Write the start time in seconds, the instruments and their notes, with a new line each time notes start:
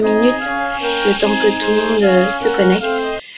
0.00 tuba C4, saxophone D#4, oboe G#4, clarinet D#5
0.39 saxophone C#4, tuba C#4, clarinet F5
0.80 tuba A#3, oboe A#4, clarinet G5
1.19 tuba C4, saxophone D#4, oboe G#4, clarinet G#5
1.59 tuba G#3, oboe C5
1.99 tuba C#4, saxophone C#4, oboe G#4, clarinet F5
2.41 tuba A#3, oboe A#4, clarinet F#5
2.79 tuba A3, saxophone C4, oboe C5, clarinet F5
3.01 clarinet D#5